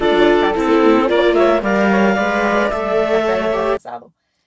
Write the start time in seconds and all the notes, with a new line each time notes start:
0.00 D4 F4 A4 D5
0.54 C4 E4 A4
1.06 A#3 F4 A#4 D5
1.34 C#5 E5
1.61 G3 A#4 D5 F5
1.90 C#5
2.14 G#3 B4 D5
2.69 A3 A4 E5
3.24 C#5
3.52 G4